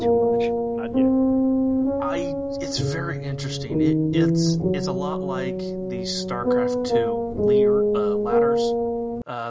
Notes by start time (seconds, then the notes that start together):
0.00 A#3
0.93 C4
1.84 C#4
2.77 C#3
3.71 D#3
4.12 E3
4.62 F#3
6.44 B3
6.89 A#3
7.37 G#3
8.29 A#3